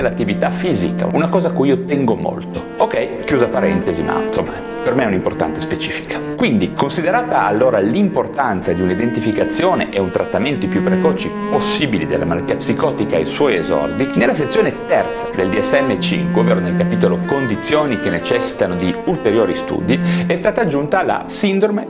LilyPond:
\new Staff \with { instrumentName = "cello" } { \time 4/4 \tempo 4 = 94 f1 | ais4 a8 g8 a4 ais4 | dis4. d8 dis2~ | dis4. dis'2 ais8~ |
ais8 fis4 gis4 cis4.~ | cis4 cis'4. c'8 ais4 | c'4 f2 f'8 e'8 | d'8 c'8 ais4 c'4 f4 | }